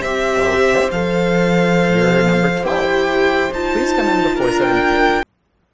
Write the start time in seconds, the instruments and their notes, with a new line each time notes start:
0.00 cello C4, viola G4, violin C5 E5
0.91 cello F3, viola A4, violin F5
2.62 cello E4, viola G4, violin G5
3.52 cello D#4, viola F4, violin A5
4.35 cello D4, violin A#4
4.41 violin A#5
4.61 violin G5